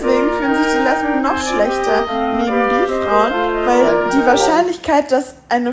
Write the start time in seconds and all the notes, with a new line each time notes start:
0.00 A#3 F4 A#4 D5
0.41 D#3 D#4 G5
0.83 D#4
1.02 D4
1.23 C4 C5 G#5
1.45 F4 D5
1.61 G4 D#5 G5
1.86 A#3
2.06 A3 C4 F5
2.46 B3 G4 D5
2.87 C4 C5 D#5
3.09 A#3
3.29 A3 F4 F5
3.52 D#5
3.70 A#3 A#4 D5
4.08 D#3 D#4 G5
4.32 G4